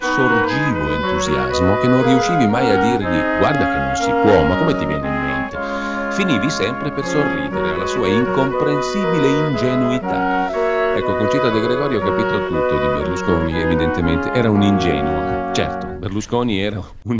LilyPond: <<
  \new Staff \with { instrumentName = "flute" } { \time 4/4 \tempo 4 = 120 b'2 cis''4 dis''4 | f''4 fis''4 dis''4 f''4~ | f''4 dis''4. cis''4.~ | cis''1~ |
cis''4 dis''2 e''4 | fis''4 e''4 dis''4 cis''4~ | cis''4 dis''4 cis''4 b'4 | gis'4 fis'2. | }
  \new Staff \with { instrumentName = "oboe" } { \time 4/4 fis'4 gis'8 b'4 ais'8 b'4~ | b'4 ais'4 gis'2 | ais'2 gis'4 f'4~ | f'2 gis'4 ais'8 b'8 |
cis''8 ais'8 b'2. | ais'4 cis''4 b'2 | ais'4 b'4 ais'4 gis'8 fis'8 | f'4 cis'2. | }
  \new Staff \with { instrumentName = "clarinet" } { \time 4/4 dis'2 fis'2 | gis'4 cis'4 dis'4 cis'4~ | cis'2 c'4 gis4~ | gis2 cis'4 fis'4~ |
fis'2. gis'4 | cis'4 fis'2 gis'4 | fis'2~ fis'8 e'8 dis'4 | cis'8 gis8 ais2. | }
  \new Staff \with { instrumentName = "bassoon" } { \time 4/4 b8 ais8 gis4 fis4 b4 | ais8 gis8 ais4 c'4 cis'4 | ais4 fis4 gis4 cis4~ | cis2 f4 fis8 gis8 |
ais8 fis8 b4 ais4 gis4 | fis4 ais4 b4 e4 | fis4 b4 fis4 b,4 | cis4 fis,2. | }
>>